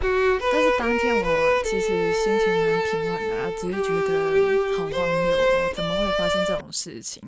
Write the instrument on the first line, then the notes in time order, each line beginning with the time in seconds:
violin
0.01 F#4
0.40 B4
0.81 A#4
1.23 B4
1.63 A4
3.71 G4
4.91 C5
5.76 D5